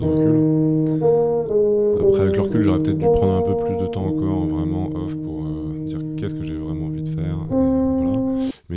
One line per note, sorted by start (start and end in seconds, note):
0.00 1.00 D#3
1.00 1.48 A#3
1.48 1.98 G#3
2.01 2.50 G3
2.50 3.00 D#3
3.01 4.00 A#3
4.00 7.50 D#3
7.50 8.50 C4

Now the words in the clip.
de recul. Après, avec le recul, j'aurais peut-être dû prendre un peu plus de temps encore, vraiment off, pour euh, dire qu'est-ce que j'ai vraiment envie de faire. Et euh, voilà. Mais